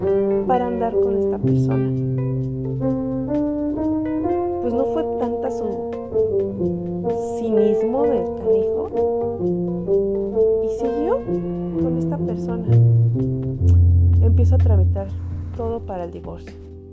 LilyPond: \new Staff \with { instrumentName = "tuba" } { \time 4/4 \tempo 4 = 128 g4 fis4 g4 c4~ | c2 c'4 d'4 | dis'4 f'4 ais2~ | ais4 a8 g8 f4 ais4 |
a4 ais4 a4 ais4 | f4 g4 a4 ais4 | f4 e4 f4 ais,4 | c4 f,2. | }